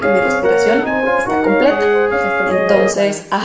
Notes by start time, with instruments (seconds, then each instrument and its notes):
0.00 tuba C#4, trombone G#4, horn C#5, trumpet F5
0.23 tuba C4
0.42 tuba A#3, trombone A#4, trumpet F#5
0.82 tuba C4, trombone D#4, horn C5, trumpet G#5
1.04 tuba C#4, trombone F4
1.25 tuba D#4, trombone F#4, horn A#4, trumpet F#5
1.43 trombone A#4, horn C#5, trumpet F5
1.66 tuba G#3, trombone G#4, trumpet F#5
1.92 horn C5
2.10 tuba C#4, horn C#5, trumpet F5
2.51 tuba G#3, trumpet D#5
2.73 tuba A#3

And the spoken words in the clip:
que mi respiración está completa. Está Entonces, adecuada.